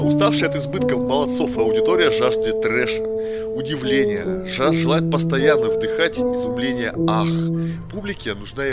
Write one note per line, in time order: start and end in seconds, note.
0.00 0.38 D4
0.38 0.77 C#4
0.78 1.54 B3
1.54 3.83 A3
3.83 4.21 G#3
4.24 4.62 F#3
4.62 5.38 E3
5.38 6.15 A3
6.16 6.93 B3
6.95 7.72 E3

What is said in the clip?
уставшая от избытков молодцов аудитория жаждет трэша, удивления, желает постоянно вдыхать изумление «ах». Публике нужна